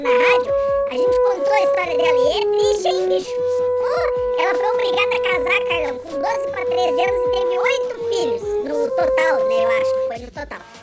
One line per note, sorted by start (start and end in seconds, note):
0.03 0.44 B4
0.44 0.90 C#5
0.94 1.36 B4
1.36 1.82 C#5
1.86 2.31 B4
2.31 2.77 G#4
2.78 3.24 F#4
3.24 6.08 B4
6.08 6.55 C#5
6.55 7.93 B4
7.96 8.40 A#4
8.40 8.63 G#4
8.67 8.88 A#4
8.88 10.15 C5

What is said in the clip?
na rádio. A gente contou a história dela e é triste, hein, bicho? Pô, ela foi obrigada a casar, Carlão, com 12 para 13 anos e teve 8 filhos no total, né? Eu acho que foi no total.